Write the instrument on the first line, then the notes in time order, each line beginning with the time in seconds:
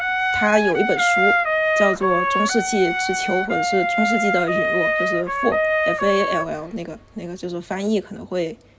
trumpet
0.00 F#5
0.48 G#5
0.75 F#5
0.97 F5
1.45 D#5
2.00 C#5
2.48 F#5
3.49 F5
4.47 D#5
5.27 C#5
5.51 D#5
5.98 C#5